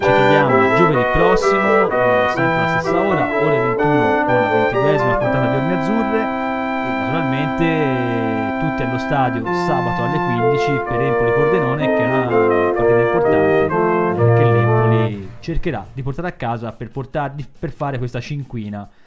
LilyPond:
<<
  \new Staff \with { instrumentName = "trumpet" } { \time 4/4 \tempo 4 = 127 g''4 e''4 dis''4 e''4 | dis''4 g''4 e''2 | fis''4 g''4 ais''8 a''8 g''4~ | g''1~ |
g''1 | a''2 f''4 d''4~ | d''4 dis''4 f''8 dis''8 d''4 | dis''4 c''4 d''2 | }
  \new Staff \with { instrumentName = "horn" } { \time 4/4 b'4 g'8 a'8 b'2~ | b'2. a'4~ | a'4 b'8 c''8 d''2 | c''1~ |
c''1~ | c''2. ais'4~ | ais'4 a'8 g'8 f'2 | g'4 f'2. | }
  \new Staff \with { instrumentName = "trombone" } { \time 4/4 d'4 e'4 fis'4 g'4 | fis'4 e'4 g'8 fis'8 e'4 | d'2 g'8 f'8 e'4~ | e'1~ |
e'1 | f'1~ | f'4 dis'4 c'4 ais4~ | ais4 a4 ais4 a4 | }
  \new Staff \with { instrumentName = "tuba" } { \time 4/4 g4 c'4 b8 a8 g8 a8 | b4 e4 e'8 d'8 cis'4 | d'8 c'8 b8 a8 g4 c'4~ | c'1~ |
c'1 | f2 a4 ais4~ | ais4 c'4 a4 ais4 | dis4 f4 ais,2 | }
>>